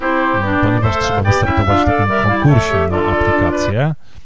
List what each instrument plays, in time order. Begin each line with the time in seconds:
0.00 bassoon C4, clarinet E4, oboe G4, flute C5
0.40 bassoon B3, clarinet D4, flute D5
0.81 bassoon A3, clarinet A4, oboe C5, flute E5
1.01 flute F5
1.23 bassoon B3, clarinet G4, oboe D5, flute G5
1.43 bassoon C#4, clarinet E4, oboe E5
1.66 bassoon D4, clarinet F4, flute F5
1.86 clarinet A4, oboe D5
2.07 bassoon G3, clarinet A#4, flute E5
2.27 clarinet E4, flute F5
2.40 oboe C#5, flute G5
2.47 bassoon A3, clarinet A4, flute E5
2.70 clarinet G4
2.89 bassoon D3, clarinet F4, oboe A4, flute D5
3.29 bassoon D4
3.51 oboe B4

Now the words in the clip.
Mm, ponieważ trzeba wystartować w takim konkursie na aplikację.